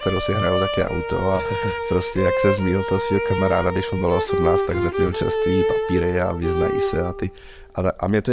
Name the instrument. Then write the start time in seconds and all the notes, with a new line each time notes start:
violin
0.00 D5
0.86 A#4
2.16 C5
2.57 A#4
4.09 A4
4.27 G4
4.72 F4
4.92 G4
5.12 A4
6.40 G4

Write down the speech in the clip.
kterou si hrajou, tak je auto a prostě jak se zmínil toho svého kamaráda, když mu bylo 18, tak hned měl čerství papíry a vyznají se a ty. Ale, a mě to